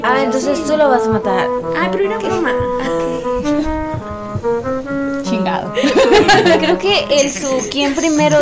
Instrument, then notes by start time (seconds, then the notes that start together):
bassoon
0.00 A3
0.40 G#3
0.82 A3
1.21 B3
1.61 E3
1.79 F#3
2.02 G#3
2.21 A3
2.42 B3
2.81 E3
3.21 B3
3.42 D4
3.62 D#4
3.99 G#3
4.42 A#3
4.62 C4
4.83 C#4
5.24 F#3
5.61 G#3
6.03 A#3
6.19 G#3
6.42 F#3
6.82 G#3